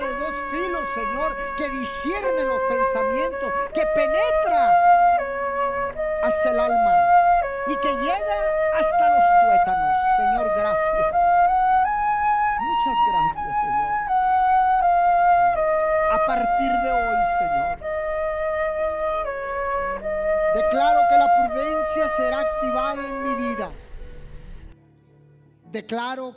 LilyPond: \new Staff \with { instrumentName = "flute" } { \time 4/4 \tempo 4 = 81 cis''2. c''4~ | c''8 cis''8 dis''4 f''4 cis''4 | dis''4 f''4 cis''4 dis''4 | f''4 fis''4 dis''4 f''8 fis''8 |
gis''4 ais''4 gis''4 fis''4 | f''4 dis''4 f''2 | dis''2 cis''4 dis''4 | f''4 dis''2 cis''4 | }